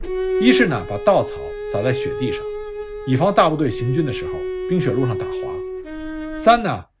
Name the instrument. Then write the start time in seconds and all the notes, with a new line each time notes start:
viola
0.04 F#4
0.69 G#4
3.67 F#4
5.84 D#4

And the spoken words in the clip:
一是呢，把稻草撒在雪地上，以防大部队行军的时候冰雪路上打滑。三呢。